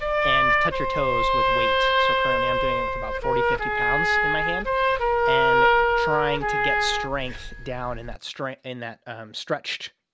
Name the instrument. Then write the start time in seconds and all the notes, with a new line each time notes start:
oboe
0.00 D5
0.71 C5
3.22 A#4
3.59 G#4
4.65 C5
4.99 A#4
6.40 G#4